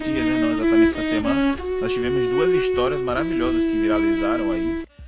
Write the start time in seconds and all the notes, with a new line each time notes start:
0.00 D#4
0.61 E4
0.94 D#4
1.23 C#4
1.58 F#4
3.16 E4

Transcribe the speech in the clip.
dias, né? Não exatamente essa semana, nós tivemos duas histórias maravilhosas que viralizaram aí.